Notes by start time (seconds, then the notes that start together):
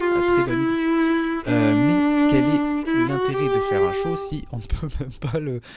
0.00 F4
0.48 E4
1.45 D4
2.85 E4
3.09 F#4
3.33 G4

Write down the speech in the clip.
très bonne idée. mais quelle est l'intérêt de faire un show si on ne peut même pas le,